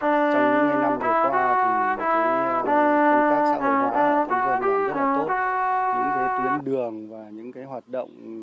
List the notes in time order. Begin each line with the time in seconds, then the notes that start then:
0.01 D4
1.01 E4
1.32 F#4
1.98 E4
2.66 D4
3.59 C#4
3.94 D4
4.29 F#4
4.61 G4
4.93 C#4
5.27 F#4